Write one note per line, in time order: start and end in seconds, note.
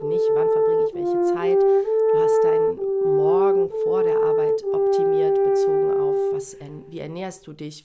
0.00 0.92 A4
0.93 1.39 F4
1.39 1.83 G4
1.83 2.76 A4
2.77 3.69 G4
3.70 4.62 A4
4.62 6.47 G4